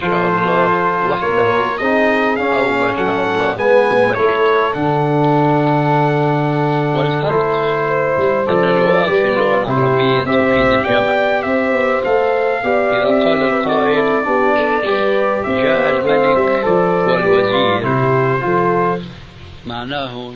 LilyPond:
<<
  \new Staff \with { instrumentName = "trumpet" } { \time 4/4 \tempo 4 = 101 c''2 cis''4 dis''4 | f''4 fis''4 gis''4 cis''4 | fis''1~ | fis''16 c''2 d''4.~ d''16~ |
d''16 c''4 e''4 g''4 e''8.~ | e''16 f''4.~ f''16 e''4 d''4~ | d''2 e''4 f''8 e''8 | d''2 c''2 | }
  \new Staff \with { instrumentName = "horn" } { \time 4/4 a'2 ais'4 gis'4~ | gis'4 a'4 b'4 a'4~ | a'1~ | a'4~ a'16 c''2 b'8.~ |
b'16 g'4 c''4 d''4 c''8.~ | c''4~ c''16 d''4~ d''16 c''16 b'16 a'4 | g'8 a'8 b'4 c''2~ | c''4 b'4 g'4 a'4 | }
  \new Staff \with { instrumentName = "trombone" } { \time 4/4 f'2. dis'4 | cis'2 b4 e'4 | d'1~ | d'16 e'2 a'4 g'8 f'16~ |
f'16 e'4 g'2~ g'8.~ | g'16 a'4 g'4.~ g'16 fis'8 e'8 | d'4 g'2 c'4 | a'4 g'8 f'8 e'4 f'4 | }
  \new Staff \with { instrumentName = "tuba" } { \time 4/4 f2 ais4 c'4 | cis'4 fis4 gis4 a4 | d1~ | d16 a4. g8 f4 g8.~ |
g16 c4 c'4 b4 c'8 b16~ | b16 a4 b8. c'2 | b4 g4 c'8 b8 a8 g8 | f4 g4 c4 f4 | }
>>